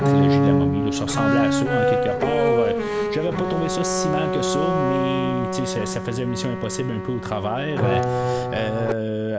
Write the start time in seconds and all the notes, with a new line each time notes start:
0.00 C#3
1.13 C#4
1.65 B3
2.23 A#3
2.78 G#3
3.34 F#3
7.79 B2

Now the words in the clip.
trilogie de la momie. Ça ressemblait à ça, en quelque part. J'avais pas trouvé ça si mal que ça, mais ça, ça faisait une mission impossible un peu au travers. Euh,